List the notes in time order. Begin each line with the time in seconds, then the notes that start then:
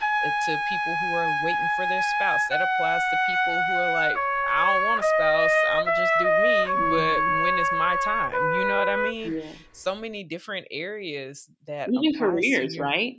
0.00 G#5
2.50 F#5
4.15 C#5
5.00 D#5
5.85 E5
6.23 D#5
6.66 C#5
8.31 B4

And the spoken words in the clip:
uh, to people who are waiting for their spouse. That applies to people who are like, I don't want a spouse. I'm gonna just do me. Mm-hmm. But when is my time? You know what I mean? Yeah. So many different areas that even careers, right?